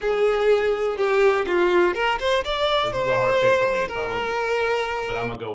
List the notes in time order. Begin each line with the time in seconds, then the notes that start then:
0.01 G#4
0.97 G4
1.46 F4
1.94 A#4
2.19 C5
2.44 D5
2.92 C5
3.88 A#4